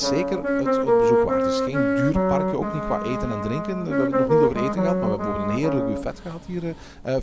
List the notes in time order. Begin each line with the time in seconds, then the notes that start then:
0.00 C#3
0.42 C#4
0.64 C4
0.85 A#3
1.27 C4
1.72 C#4
2.13 F#3
2.60 G#3
3.88 C#4
4.12 C4
4.28 A#3
4.55 G#3
4.75 F#3
5.17 G#3
5.61 C#3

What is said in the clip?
zeker het, het bezoek waard. Is geen duur parkje, ook niet qua eten en drinken. We hebben het nog niet over eten gehad, maar we hebben bijvoorbeeld een heerlijk buffet gehad hier eh, eh,